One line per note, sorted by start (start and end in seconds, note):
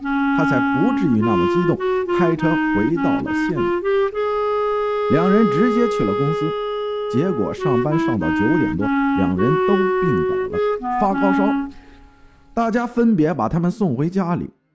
0.00 1.17 C#4
1.19 1.76 F4
1.76 2.05 F#4
2.05 2.34 F4
2.36 2.92 D#4
2.92 3.21 C#4
3.23 3.52 D#4
3.53 3.81 F4
3.81 4.10 G4
4.11 7.58 G#4
7.58 7.87 F#4
7.87 8.16 E4
8.17 8.75 D#4
8.76 9.35 C#4
9.35 10.49 F#4
10.49 10.78 G#4
10.78 11.08 B3
11.09 11.68 C#4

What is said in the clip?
他才不至于那么激动，开车回到了县里。两人直接去了公司。结果上班上到九点多，两人都病倒了，发高烧。大家分别把他们送回家里。